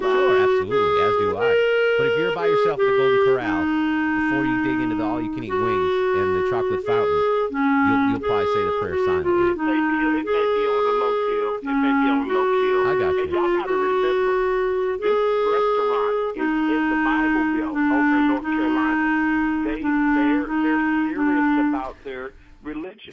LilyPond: \new Staff \with { instrumentName = "clarinet" } { \time 4/4 \tempo 4 = 88 fis'4 gis'4 ais'4. gis'8 | g'4 dis'2. | fis'2 gis'4 cis'4 | gis'4 fis'8 f'8 dis'4 gis'4~ |
gis'4 cis'4 fis'4. f'8 | fis'2 gis'2 | dis'2 d'4 dis'4~ | dis'4 d'4 dis'4 d'4 | }